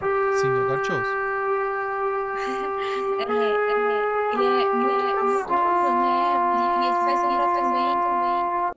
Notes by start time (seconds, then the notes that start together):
0.00 G4
3.28 G#4
4.36 G4
5.48 F4